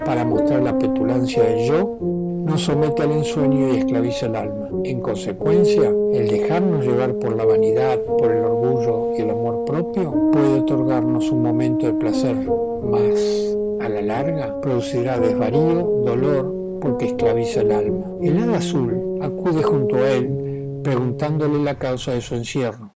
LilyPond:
\new Staff \with { instrumentName = "tuba" } { \time 4/4 \tempo 4 = 89 dis'8 d'8 c'4 ais4 f4 | ais4 c'4 cis'4 fis4 | gis2. a4 | ais2. dis'4~ |
dis'2 c'8 ais8 gis4~ | gis4 cis'4. b8 ais8 gis8 | fis4 b8 ais8 gis8 fis8 f4 | fis4 gis4 cis2 | }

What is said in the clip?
para mostrar la petulancia del yo, nos somete al ensueño y esclaviza el alma. En consecuencia, el dejarnos llevar por la vanidad, por el orgullo y el amor propio puede otorgarnos un momento de placer, más a la larga producirá desvarío, dolor, porque esclaviza el alma. El hada azul acude junto a él preguntándole la causa de su encierro,